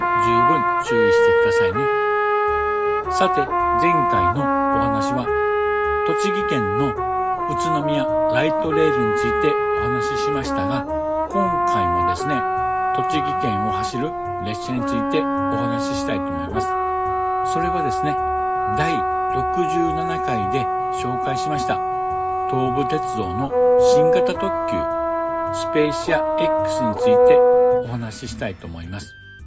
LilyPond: \new Staff \with { instrumentName = "trombone" } { \time 4/4 \tempo 4 = 69 f'4 ais'4 gis'4. fis'8 | f'4 cis'4 gis'2 | fis'8 f'8 dis'4 gis'2 | cis'8 dis'8 f'4 fis'2 |
f'4 cis'2 fis'4~ | fis'1~ | fis'2. b4 | e'2 dis'4 b4 | }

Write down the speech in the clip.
十分注意してくださいね。さて、前回のお話は、栃木県の宇都宮ライトレールについてお話ししましたが、今回もですね、栃木県を走る列車についてお話ししたいと思います。それはですね、第 67回で 紹介しました東武鉄道の新型特急 スペーシア X について お話ししたいと思います。